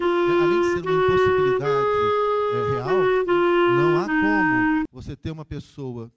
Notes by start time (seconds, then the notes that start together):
0.00 F4
0.83 F#4
1.61 G#4
2.84 F#4
3.25 F4
4.04 D#4